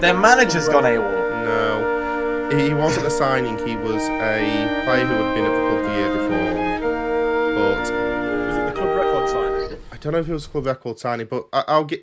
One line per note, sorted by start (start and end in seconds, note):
0.00 3.89 A#3
0.00 3.86 D4
0.00 4.86 A#4
0.00 3.90 F5
3.86 7.73 D#4
3.86 4.36 D#4
3.86 5.83 G5
4.36 4.85 D4
4.85 5.33 C4
4.85 6.30 C5
5.37 5.81 A#3
5.81 6.27 G#3
5.81 6.29 F5
6.27 6.76 F3
6.27 6.78 G#4
6.27 6.54 G5
6.55 6.80 G#5
6.80 7.76 A#3
6.80 8.25 A#4
6.80 8.74 F5
7.76 8.72 A#2
7.76 8.73 D4
8.25 8.73 G#4
8.73 9.69 D#3
8.73 9.70 A#3
8.73 9.71 G4
8.73 9.70 D#5